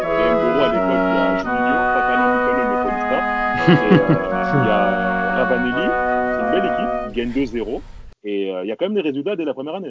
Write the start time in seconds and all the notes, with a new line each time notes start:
0.00 E3 G#4 C#5 E5
0.38 B4
0.72 F#3 C#4 A#4
1.42 B2 B3 F#4 D#5
2.15 B3
2.84 G#3 G#4
3.56 E3 C#5
4.28 F#3 A#3 F#4
5.69 B2 B3 D#5
6.35 A#3